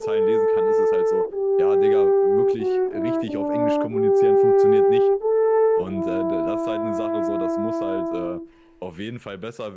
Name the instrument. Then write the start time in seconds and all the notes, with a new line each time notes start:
horn
0.00 A4
1.31 G4
2.58 F#4
2.93 E4
3.27 D4
3.91 G4
5.20 A4
5.86 E4